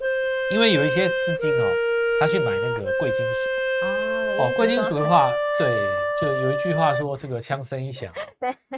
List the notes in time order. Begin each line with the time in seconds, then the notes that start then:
0.00 C5
1.39 A#4
2.83 C5
4.95 D5